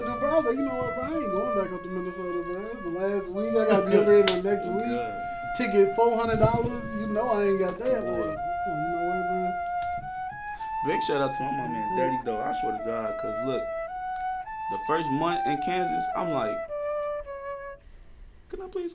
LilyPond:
\new Staff \with { instrumentName = "flute" } { \time 4/4 \tempo 4 = 108 d''4 e''4 d''4 cis''4~ | cis''2 d''4 e''4 | f''1 | cis''2 dis''4 f''4~ |
f''2 fis''8 gis''8 a''4 | gis''4 a''4 fis''4 e''4~ | e''4 fis''4 a''4. g''8 | fis''4 e''4 d''4 cis''4 | }